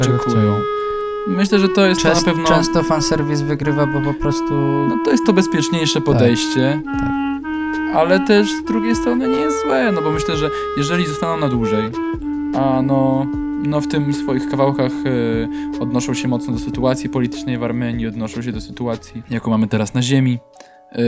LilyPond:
\new Staff \with { instrumentName = "clarinet" } { \time 4/4 \tempo 4 = 101 gis'2~ gis'8 fis'8 e'4~ | e'2 dis'4 e'4~ | e'2~ e'8 dis'4 cis'8~ | cis'8 dis'4 cis'8 dis'8 e'4 a'8~ |
a'8 gis'2. a'8 | e'8 d'2.~ d'8~ | d'1~ | d'1 | }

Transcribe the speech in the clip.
czego oczekują. chcą. Myślę, że to jest to na Częst, pewno, Często fanserwis wygrywa, bo po prostu... no to jest to bezpieczniejsze podejście. tak. Ale też z drugiej strony nie jest złe, no bo myślę, że jeżeli zostaną na dłużej, a no, no w tym swoich kawałkach y, odnoszą się mocno do sytuacji politycznej w Armenii, odnoszą się do sytuacji, jaką mamy teraz na ziemi,